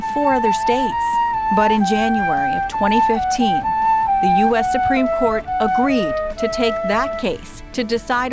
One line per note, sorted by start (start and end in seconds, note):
0.00 0.91 A5
0.91 1.33 A#5
1.33 1.78 A5
1.79 2.70 G5
2.72 3.14 A5
3.14 3.37 F#5
3.39 3.61 G5
3.62 4.06 A5
4.06 4.52 G5
4.53 4.96 F#5
4.96 5.41 E5
5.45 5.87 F#5
5.87 6.33 D#5
6.36 7.26 E5